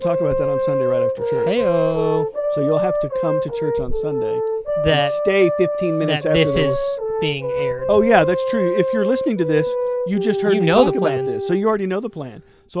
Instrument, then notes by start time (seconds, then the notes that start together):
horn
0.00 C5
1.17 A#4
1.56 C5
1.93 A4
2.34 D5
3.10 C5
3.49 A#4
3.90 A4
4.65 D5
6.20 C#5
6.98 A4
7.40 B4
7.77 C5
9.35 B4
10.13 G4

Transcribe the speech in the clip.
talk about that on Sunday right after church. Hey oh, So you'll have to come to church on Sunday that stay 15 minutes after this the is being aired. Oh yeah, that's true. If you're listening to this, you just heard You me know talk about this, so you already know the plan. So